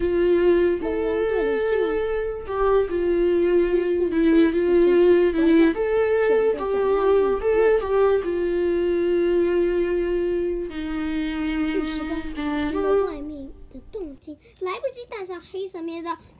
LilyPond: \new Staff \with { instrumentName = "viola" } { \time 4/4 \tempo 4 = 146 f'2 a'2~ | a'2 g'4 f'4~ | f'2 e'4 f'4~ | f'4 e'4 a'2 |
g'2 a'4 g'4 | f'1~ | f'2 dis'2~ | dis'2 d'4 g'4 | }